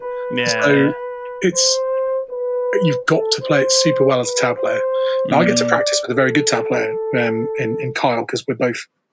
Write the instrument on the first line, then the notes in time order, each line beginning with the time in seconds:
horn
0.00 B4
1.51 C5
2.29 B4
3.09 A4
3.40 C5
4.21 B4
4.55 C5
5.32 D5
6.10 A4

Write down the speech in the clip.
Yeah. So it's you've got to play it super well as a Tau player. Now mm. I get to mm. practice with a very good Tau player um, in in Kyle because we both